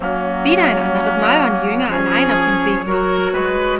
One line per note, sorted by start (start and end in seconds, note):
0.00 1.87 F#3
0.00 1.88 A#3
0.00 1.89 C#4
0.00 1.89 F#4
1.87 2.83 F3
1.87 2.84 C#4
1.87 2.85 G#4
1.87 3.79 C#5
2.87 3.33 F#3
2.87 3.79 F#4
2.87 3.32 A#4
3.32 3.79 G#3
3.32 3.79 B4